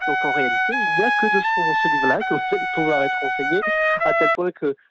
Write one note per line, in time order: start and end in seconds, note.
0.00 0.71 F#5
0.71 1.43 G#5
1.43 2.15 A5
2.19 3.61 F#5
3.61 3.98 D#5
3.99 4.35 E5